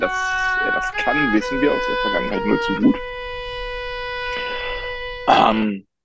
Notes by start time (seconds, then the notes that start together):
0.00 F#4
0.92 G#4
1.39 B4
2.33 A#4
2.81 B4